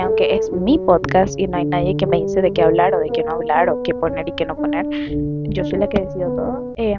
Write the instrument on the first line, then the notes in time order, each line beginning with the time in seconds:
tuba
0.00 A3
0.51 F#3
1.02 C#3
1.53 D3
2.04 G3
2.55 A3
3.08 A#3
3.53 B3
4.07 C#4
4.56 D4
5.06 D3
5.58 D4
5.75 C#4
6.25 B3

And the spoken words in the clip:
aunque es mi podcast y no hay nadie que me dice de qué hablar o de qué no hablar o qué poner y qué no poner, yo soy la que decido todo, eh,